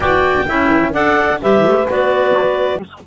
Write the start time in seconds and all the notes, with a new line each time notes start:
0.00 B3 F#4 D5 G5
0.47 C#4 E4 E5
0.92 D4 A4 D5 F#5
1.41 G3 G4 B4 E5
1.63 A3
1.87 B3 F#4 D5